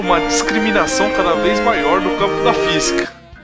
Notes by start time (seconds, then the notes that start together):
0.00 A#3 D4 A#4 F5
0.42 D#4 G5
0.66 D4
0.87 C4 C5
1.11 A#3
1.33 G#3 F5
1.73 A#3 D4 A#4
1.98 D#5
2.18 D#3 G4
2.63 D#4
2.84 C#4 F4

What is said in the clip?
uma discriminação cada vez maior no campo da física.